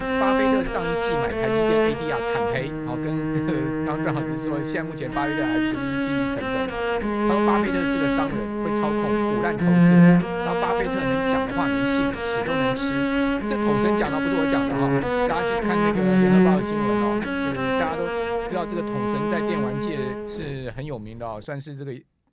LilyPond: \new Staff \with { instrumentName = "cello" } { \time 4/4 \tempo 4 = 94 c'4 ais4 a4 ais4 | dis1 | dis'4 cis'4 c'8 ais8 gis4 | cis'4 gis2 f4 |
ais4 c'4 cis'4 ais8 c'8 | cis'4 gis4 cis'4 cis8 b8 | ais8 gis8 fis4 gis4 cis'8 c'8 | ais4 gis2. | }